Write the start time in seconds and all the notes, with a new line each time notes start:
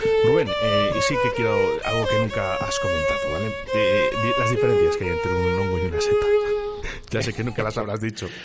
0.00 A4
0.46 D5
0.92 C#5
1.11 B4
1.33 A#4
1.82 D#5
2.04 C5
2.29 C#5
3.67 C5
4.11 C#5
4.55 G#4
5.01 A#4
5.90 G#4